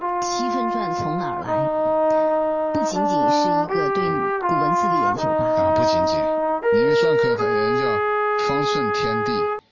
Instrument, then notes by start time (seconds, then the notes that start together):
trombone
0.00 F4
1.46 D#4
2.93 D4
3.69 G4
4.42 F4
5.16 D#4
6.62 A#4
7.38 G#4